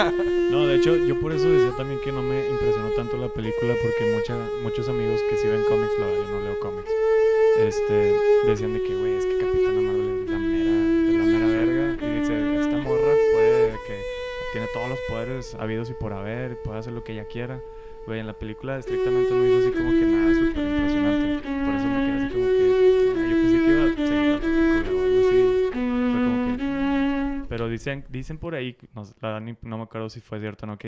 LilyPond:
\new Staff \with { instrumentName = "viola" } { \time 4/4 \tempo 4 = 70 f'4. fis'8 gis'2 | ais'4 gis'2. | a'4 gis'4 fis'2 | e'2 d'4 a'4 |
b'2 a'2~ | a'2 fis'4 e'4 | d'4 cis'4 fis'4 e'4 | d'8 e'8 fis'4 b4 cis'4 | }